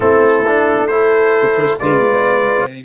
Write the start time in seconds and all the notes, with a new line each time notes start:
0.00 A3 C4 E4 A4
0.46 D4
0.87 E4 A4 C5
1.79 G#3 F4 B4 D5